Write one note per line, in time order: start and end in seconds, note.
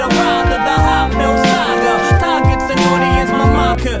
0.00 0.54 D4
0.00 0.54 F4
0.00 1.07 A#4
0.00 0.55 F5
0.54 1.07 D#4
0.54 1.08 D#4
0.54 1.09 G5
1.09 1.60 A3
1.09 1.65 C4
1.09 1.65 C5
1.09 1.63 F5
1.60 2.14 A#3
1.60 2.16 F4
1.60 2.18 D5
1.60 2.70 G5
2.16 2.72 C4
2.16 2.70 E4
2.16 3.75 C5
2.71 3.25 F3
2.71 3.75 F4
2.71 2.98 A5
2.98 3.25 G5
3.26 3.75 A3
3.26 3.75 F5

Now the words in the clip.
or rather the heartfelt saga. Targets an audience, my marker.